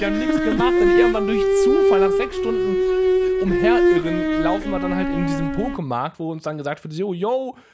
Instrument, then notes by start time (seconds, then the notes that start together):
viola
0.00 D#4
0.58 F4
1.13 G4
2.31 F#4
3.48 F4
4.02 D#4
4.62 C#4